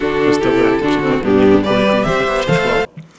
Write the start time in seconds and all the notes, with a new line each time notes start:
0.00 D3 D4 F#4 A4
0.39 C3 E4 G4
0.79 D3 D4 F#4
1.01 C4
1.23 G2 B3 D4 G4
1.63 G3 G4 B4 D5
2.03 C4 C5 E5
2.27 B3
2.47 A3 A4 F5